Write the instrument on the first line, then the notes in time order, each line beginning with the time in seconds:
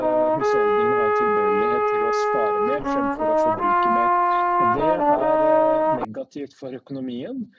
trombone
0.00 D#4
0.40 G#4
2.82 C#4
3.17 D#4
3.58 F4
4.79 D#4
4.98 D4
5.19 D#4